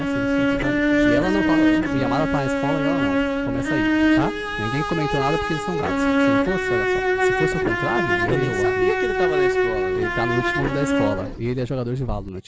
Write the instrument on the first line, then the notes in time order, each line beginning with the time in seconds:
cello
0.00 C#4
0.62 D4
1.22 D#4
1.85 C#4
3.65 D#4
4.20 G#4
5.86 C#4
6.45 F#4
7.68 F4
8.30 F#4
10.02 F4
10.67 C#4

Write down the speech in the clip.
Assim, sinceramente. Eles e ela não escola, tá. ambos, o não, Yamada tá na escola e ela não. Começa aí, tá? Ninguém comentou nada porque eles são gatos. Se não fosse, olha só. Se fosse o contrário, meu Eu nem sabia amigo. que ele tava na escola, mano. Ele tá no último ano da escola. E ele é jogador de Valorant.